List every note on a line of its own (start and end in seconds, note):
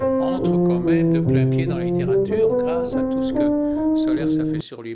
0.00 0.41 C4
0.42 0.83 F3
0.83 1.24 E3
1.25 1.66 C3
1.66 2.05 F3
2.05 2.26 G3
2.29 2.49 A3
2.49 2.90 B3
2.91 3.33 C4
3.34 3.76 D4
3.76 4.16 D#4
4.16 4.58 D#3